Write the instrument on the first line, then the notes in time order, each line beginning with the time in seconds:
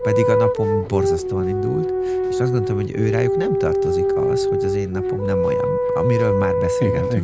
horn
0.00 B4
0.55 A4
0.90 G4
1.17 F#4
2.92 G4
4.91 F#4
5.18 B4